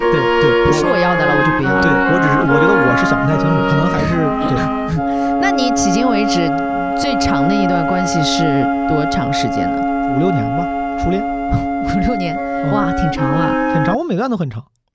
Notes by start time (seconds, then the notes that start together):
0.00 A#3 F4 A#4 C#5
0.81 F3 G#4
1.21 D#4 C5
1.62 F#3 C#4 F#4 A#4
2.04 G#3 C5
2.46 A#3 F4 C#5
2.86 G#3
3.08 D#5
3.28 F#3 A#4
4.08 G#3 C4 G#4
4.94 C#3 C#4 F5
12.33 C#4
12.74 F#5
13.14 C4 D#4 G#5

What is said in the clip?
对对，不是我要的了，我就不要了。对我只是我觉得我是想不太清楚，可能还是 对。那你迄今为止最长的一段关系是多长时间呢？五六年吧，初恋。五六年，哇，挺长了。挺长，我每段都很长，